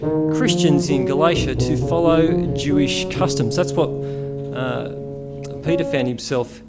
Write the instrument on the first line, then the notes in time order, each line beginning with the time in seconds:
tuba
0.02 D#3
0.45 F3
0.87 F#3
1.34 B1
1.57 B2
1.80 C#3
2.03 D#3
2.26 F3
2.45 C#3
2.69 F#3
3.15 C#3
5.65 C#4